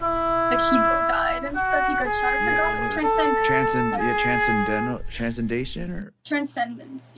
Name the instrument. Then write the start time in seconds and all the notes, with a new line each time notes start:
oboe
0.00 E4
1.54 F#4
2.04 G#4
3.02 A4
3.98 G#4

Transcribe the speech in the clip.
Like he died and stuff. He got shot. I Yeah, forgot. Transcendence. Transcend, yeah, transcendental, transcendation or Transcendence.